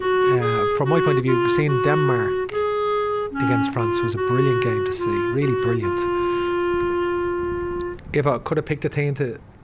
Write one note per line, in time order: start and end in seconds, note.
0.00 0.39 F#4
0.39 0.80 G#4
0.82 1.23 F#4
1.24 1.65 F4
1.65 2.47 F#4
2.50 3.30 G#4
3.30 3.72 C#4
3.74 4.13 F4
4.13 4.96 F#4
4.96 5.37 F4
5.38 5.79 F#4
5.79 7.96 F4